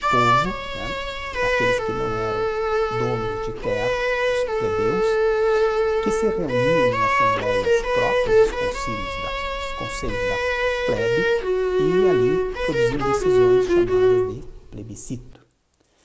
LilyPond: \new Staff \with { instrumentName = "viola" } { \time 4/4 \tempo 4 = 134 d''4 cis''2 b'4 | a'1 | b'2 a'2~ | a'2~ a'8 b'4 cis''8~ |
cis''8 b'8 ais'8 b'4 a'8 b'8 cis''8~ | cis''2~ cis''8 b'4.~ | b'8 ais'4 fis'2~ fis'8 | b'8 ais'8 gis'8 fis'4 f'8 fis'4 | }